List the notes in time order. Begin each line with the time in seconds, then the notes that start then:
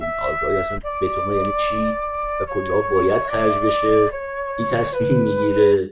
0.00 E5
0.83 D5
2.47 C#5
3.28 D5
4.11 C#5
4.92 B4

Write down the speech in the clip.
این آگاهی. اصلا بیت المال یعنی چی و کجا باید خرج بشه؟ کی تصمیم می‌گیره؟